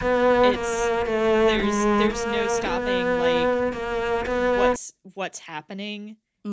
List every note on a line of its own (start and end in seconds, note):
0.01 0.54 B3
0.54 1.06 A#3
1.06 1.59 A3
1.61 2.10 G#3
2.10 2.64 A#3
2.66 3.72 B3
3.72 4.25 A#3
4.26 4.76 B3